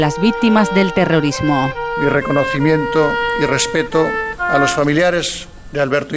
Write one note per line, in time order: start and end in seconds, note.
0.00 1.31 A#4
1.31 1.74 C5
1.74 2.18 A#4
2.20 2.59 C5
2.59 3.90 A#4
3.91 4.35 A4
4.38 4.82 F4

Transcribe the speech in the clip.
las víctimas del terrorismo. Mi reconocimiento y respeto a los familiares de Alberto